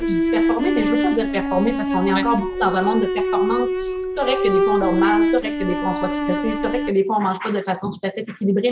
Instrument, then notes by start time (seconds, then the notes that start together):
viola
0.00 E4
0.59 D4
1.18 C#4
2.38 F#4
4.20 G4
4.81 E4
5.42 D4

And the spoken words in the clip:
Puis je dis performer, mais je veux pas dire performer parce qu'on est encore beaucoup dans un monde de performance. C'est correct que des fois on dort mal, c'est correct que des fois on soit stressé, c'est correct que des fois on mange pas de façon tout à fait équilibrée,